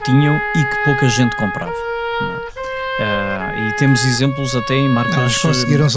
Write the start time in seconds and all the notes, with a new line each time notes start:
0.00 G#4
1.65 A#4
2.55 C5
3.39 G#4
4.21 C#5